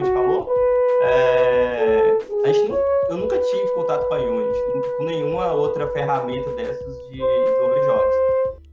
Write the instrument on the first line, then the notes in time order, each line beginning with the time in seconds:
horn
0.00 F#4
0.47 B4
1.77 A4
2.29 G#4
2.69 C#5
3.14 B4
7.19 C5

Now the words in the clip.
a gente falou. É, a gente não, eu nunca tive contato com a Unity, com nenhuma outra ferramenta dessas de desenvolver jogos.